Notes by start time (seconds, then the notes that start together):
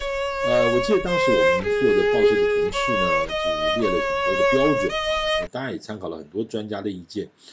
0.00 C#5
1.06 C5
1.63 G#4
2.72 C#5
3.29 D#5
3.81 C#5
4.89 D#5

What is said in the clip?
呃，我记得当时我们所有的报社的同事呢，就是列了很多的标准啊，那当然也参考了很多专家的意见。